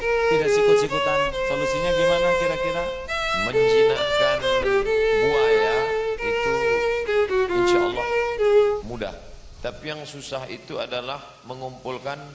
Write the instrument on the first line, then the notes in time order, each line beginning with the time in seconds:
violin
0.00 A#4
0.44 G#4
0.88 C#5
1.32 C5
3.07 E5
3.52 A4
3.95 D5
4.41 C5
4.63 G4
4.84 A4
6.17 A#4
7.06 G#4
7.29 F#4
7.48 F4
7.95 A#4
8.37 G#4